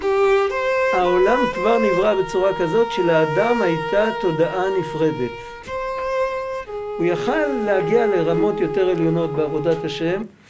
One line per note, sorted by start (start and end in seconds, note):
0.01 0.49 G4
0.49 1.01 C5
1.04 1.53 B4
1.53 2.04 C5
2.04 5.63 A#4
5.66 6.65 C5
6.65 10.22 G#4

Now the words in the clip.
העולם כבר נברא בצורה כזאת שלאדם הייתה תודעה נפרדת. הוא יכל להגיע לרמות יותר עליונות בעבודת השם,